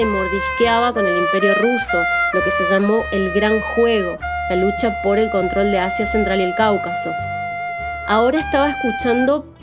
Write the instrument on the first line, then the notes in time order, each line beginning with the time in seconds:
trumpet
0.00 C5
0.95 D5
1.39 D#5
1.62 G5
1.88 F5
2.32 D5
2.79 D#5
4.20 F5
8.35 G5